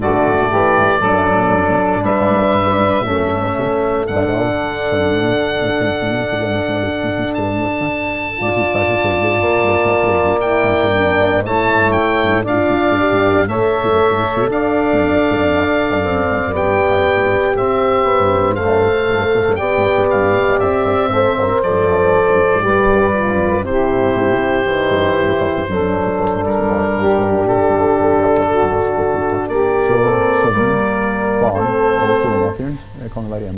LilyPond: <<
  \new Staff \with { instrumentName = "oboe" } { \time 4/4 \tempo 4 = 59 d''2 e''2 | fis''2.~ fis''16 a''8.~ | a''2~ a''16 g''4 a''8 g''16~ | g''16 f''4 e''4 f''4.~ f''16~ |
f''16 g''4 e''4 f''4 g''8 f''16~ | f''16 e''4 d''2 c''8.~ | c''2 ais'4 a'4~ | a'4 d''2 c''4 | }
  \new Staff \with { instrumentName = "saxophone" } { \time 4/4 fis'8 g'8 a'4 b'4 a'4~ | a'1~ | a'16 d''2. cis''8.~ | cis''16 d''4 cis''4 d''4.~ d''16~ |
d''4~ d''16 c''2 d''8.~ | d''8. c''4. b'4 g'8.~ | g'4~ g'16 a'4~ a'16 g'4. | fis'4 g'8 a'8 ais'4 a'4 | }
  \new Staff \with { instrumentName = "horn" } { \time 4/4 a4 d'2 cis'4 | d'1~ | d'16 f'2 e'8 d'8 e'8.~ | e'16 f'8 g'8 a'2~ a'8.~ |
a'16 g'2 a'4 g'8.~ | g'8. a'16 ais'16 a'4 g'8 f'8 e'8.~ | e'16 dis'8 e'8 d'2~ d'8.~ | d'4. c'8 ais4 c'4 | }
  \new Staff \with { instrumentName = "bassoon" } { \time 4/4 d8 e8 fis4 g4 a4 | d2 d'2~ | d'4~ d'16 ais2 a8.~ | a16 d'4 a4 d'4. c'16~ |
c'16 b4 c'8 b8 a4 b8.~ | b16 c'4 f4 g4 c8.~ | c16 e4 fis8. g4 d4~ | d4 ais4 g4 a4 | }
>>